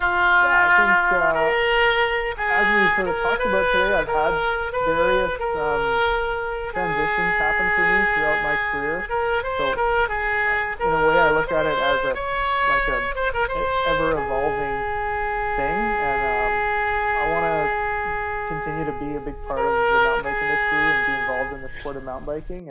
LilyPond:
\new Staff \with { instrumentName = "oboe" } { \time 4/4 \tempo 4 = 89 f'2 ais'4. gis'8~ | gis'8 ais'8 b'4 ais'4 b'4 | ais'2 gis'2~ | gis'4. ais'8 c''8 ais'8 gis'4 |
ais'4 c''4 cis''4. c''16 ais'16 | c''4 gis'2.~ | gis'1~ | gis'4 ais'4 gis'2 | }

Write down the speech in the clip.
yeah, I think uh, as we sort of talked about today, I've had various um, transitions happen for me throughout my career. So, uh, in a way, I look at it as a like a, ever evolving thing, and um, I want to continue to be a big part of the mountain bike industry and be involved in the sport of mountain biking.